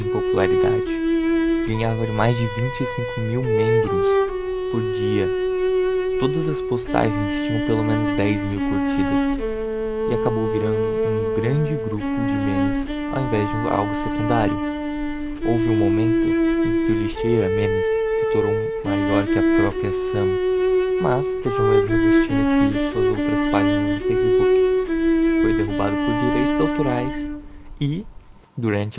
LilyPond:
\new Staff \with { instrumentName = "viola" } { \time 4/4 \tempo 4 = 70 fis'4 e'4 b'2 | a'8 g'8 fis'2. | d'2 cis'4 a4~ | a2 cis'4 d'4~ |
d'2 e'2 | a'2 d'8 e'8 fis'4~ | fis'4 g'8 e'8 cis'8 d'16 fis'16 d'4 | fis'4 e'4 d'2 | }